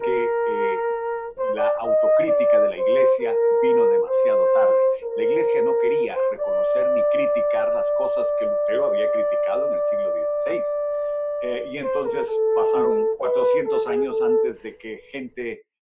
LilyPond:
\new Staff \with { instrumentName = "horn" } { \time 4/4 \tempo 4 = 132 ais'2. c''8 d''8 | dis''4 d''4 c''4 ais'4~ | ais'4 c''2 ais'4~ | ais'4. c''8 d''2~ |
d''1~ | d''1~ | d''2 c''8 ais'8 a'4~ | a'4 b'4 a'8 gis'8 a'4 | }